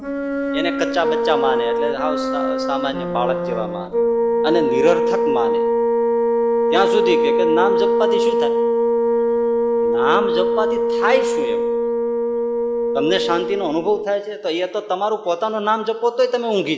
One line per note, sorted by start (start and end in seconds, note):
0.00 0.97 C#4
1.01 1.95 A#3
1.95 2.92 C4
2.92 3.89 F3
3.91 14.04 A#3